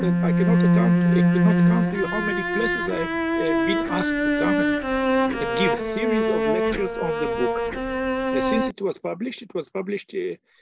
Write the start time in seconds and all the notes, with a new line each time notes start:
0.00 F3
1.94 F4
2.89 E4
3.88 D4
4.82 C4
5.33 A#3
5.77 A3
6.76 A#3
7.74 C4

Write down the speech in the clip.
That I cannot account, I cannot count to you how many places I have uh, been asked to come and, and give series of lectures on the book. Uh, since it was published, it was published uh,